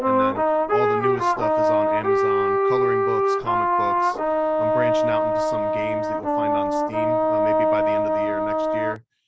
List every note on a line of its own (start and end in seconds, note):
0.00 0.34 C4
0.36 0.69 D#4
0.69 1.01 G#4
1.01 1.18 G4
1.19 1.36 F4
1.40 2.03 D#4
2.03 3.41 G4
3.45 4.14 F4
4.17 6.22 D#4
6.22 6.91 D4
6.91 8.96 D#4